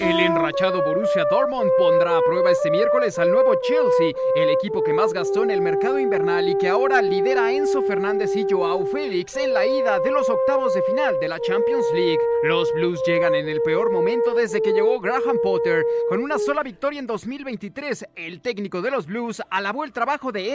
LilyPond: \new Staff \with { instrumentName = "horn" } { \time 4/4 \tempo 4 = 116 e'4 cis''4 d''4 c''4 | b'8 c''8 d''4 c''4 b'4 | c''4 a'4 g'2~ | g'1~ |
g'2 c''2~ | c''2 ais'2~ | ais'4 c''4 ais'2 | a'4 ais'2~ ais'8 gis'8 | }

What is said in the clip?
El enrachado Borussia Dortmund pondrá a prueba este miércoles al nuevo Chelsea, el equipo que más gastó en el mercado invernal y que ahora lidera a Enzo Fernández y Joao Félix en la ida de los octavos de final de la Champions League. Los Blues llegan en el peor momento desde que llegó Graham Potter. Con una sola victoria en 2023, el técnico de los Blues alabó el trabajo de